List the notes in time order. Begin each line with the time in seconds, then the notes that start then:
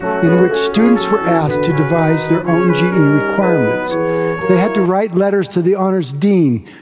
0.00 F#3 A3 C#4 F#4
0.24 G#3 B3
0.47 A3 C#4 F#4
0.73 G#3 F4 G#4
0.95 F#3 F#4 A4
1.21 E3
1.45 D3 B3 B4
1.71 C#3 C#4
1.93 D#3 D#4
2.41 F3 C#4 C#5
2.47 G#4
2.68 B4
2.91 G3 D#4 A#4
3.40 G#3 B3 B4
3.67 F#3
3.89 E3 G#4 C#5
4.39 F#3 A#3 F#4
4.64 E4